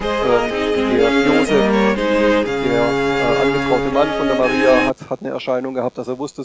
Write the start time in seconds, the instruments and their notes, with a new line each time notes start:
0.00 cello G#3, viola G#4, violin C5 D#5
0.23 cello A#3, violin A#4
0.49 cello C4, viola D#4, violin G#4
0.73 cello G#3, viola C4
0.98 cello C#4, viola C#4, violin F5
1.23 viola C4
1.45 cello G3, viola A#3, violin A#4 D#5
1.72 violin C#5
1.95 cello G#3, viola D#4, violin G#4 C5
2.45 cello C#3, viola C#4, violin F5
3.92 cello C#4, violin D#5
4.43 cello C4, viola D#4, violin G#5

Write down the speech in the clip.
Ähm, der Josef, der äh, angetraute Mann von der Maria, hat, hat eine Erscheinung gehabt, dass er wusste